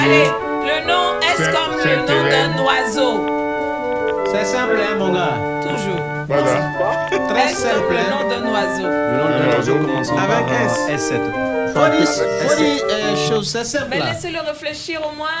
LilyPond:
<<
  \new Staff \with { instrumentName = "trumpet" } { \time 4/4 \tempo 4 = 143 cis''4 fis''2 e''4 | fis''4 gis''4 a''4 fis''4~ | fis''2 e''2 | fis''2. a''4~ |
a''2 g''8 ais''4. | a''4 fis''2 g''8 a''8 | ais''4 a''4 g''2 | f''4 e''2 d''4 | }
  \new Staff \with { instrumentName = "horn" } { \time 4/4 a'2 d''4 cis''4 | b'2 a'2~ | a'4 b'2 a'4~ | a'2. d''4 |
e''4 d''4 c''4 d''4 | dis''4 d''2 ais'8 c''8 | d''4 c''4 ais'4 dis''4 | d''2 cis''4 a'4 | }
  \new Staff \with { instrumentName = "trombone" } { \time 4/4 e'4 fis'4 gis'2 | fis'4 e'2 d'4~ | d'2. cis'4 | d'2. fis'4 |
e'4 fis'4 g'2~ | g'4 a'2 g'4 | f'8 d'8 dis'8 f'8 g'4 c''8 ais'8 | a'4 ais'4 a'8 g'8 fis'4 | }
  \new Staff \with { instrumentName = "tuba" } { \time 4/4 a4 d'8 cis'8 b4 cis'4 | dis'4 e'4 cis'4 d'4~ | d'8 cis'8 b8 a8 g4 a4 | d2. d'4 |
cis'4 c'4 b8 a8 g4 | c'4 d'2 dis'4 | d'8 ais8 c'8 d'8 dis'8 d'8 c'4 | d'4 g4 a4 d4 | }
>>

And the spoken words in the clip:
allez. Le nom est Saint- comme le nom d'un oiseau. C'est simple, hein, mon gars. Toujours. Voilà. Très Est comme simple. le hein. nom d'un oiseau? Le nom Un d'un oiseau oiseau. commençant Avec par S. S7. Faut dire, faut dire euh, chose, c'est simple. Mais laissez-le réfléchir au moins.